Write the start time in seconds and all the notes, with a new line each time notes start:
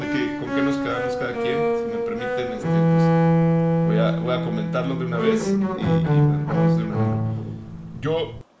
0.00 D4
0.46 C#4
0.90 B3
1.33 A#3
2.18 B3
2.63 E3
5.17 A3
5.43 G3
5.62 F#3
5.84 E3
6.05 D3
6.52 E3
6.94 A2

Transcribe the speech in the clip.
de que, con qué nos quedamos cada quien. Si me permiten, este, pues voy a, voy a comentarlo de una vez y, y vamos de uno en uno. Yo